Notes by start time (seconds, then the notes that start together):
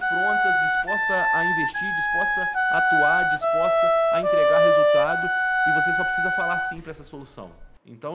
0.00 F#5
0.86 A5
1.73 G#5
2.54 F#5
3.40 E5
4.22 D5
5.06 F#5